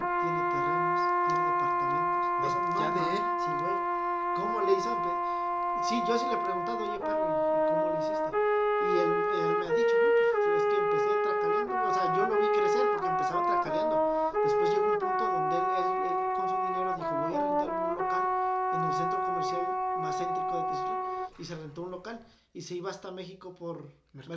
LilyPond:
\new Staff \with { instrumentName = "trombone" } { \time 4/4 \tempo 4 = 90 f'1~ | f'1~ | f'2~ f'8 dis'4.~ | dis'8 gis'2 ais'4 gis'8~ |
gis'4. fis'4 gis'4 fis'8 | f'8 dis'4 gis'4 fis'4.~ | fis'4. e'8 d'8 e'8 fis'4~ | fis'1 | }